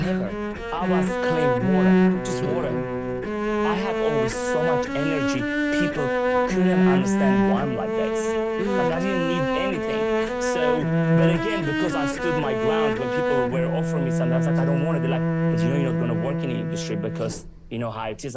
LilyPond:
\new Staff \with { instrumentName = "cello" } { \time 4/4 \tempo 4 = 111 fis8 gis8 ais8 fis8 b4 fis4 | b,2 gis4 a4 | b4 cis'4 d'4 b4 | fis4 g4 a2 |
b8 c'4. a4 b4 | e4 e'8 dis'8 cis'8 b8 a4 | b4 e2.~ | e1 | }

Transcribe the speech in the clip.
Never. I was clean water, just mm. water. I had always so much energy. People couldn't understand why I'm like this. Mm. Like I didn't need anything. So, but again, because I stood my grounds when people were offering me something, I was like, I don't want it. They're like, but you know, you're not going to work in the industry because you know how it is.